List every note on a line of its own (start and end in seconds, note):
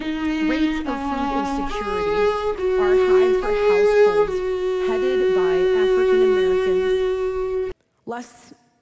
0.00 0.85 D#4
0.85 1.69 C#4
1.69 2.55 G#4
2.58 3.42 F#4
3.42 4.27 G#4
4.27 7.70 F#4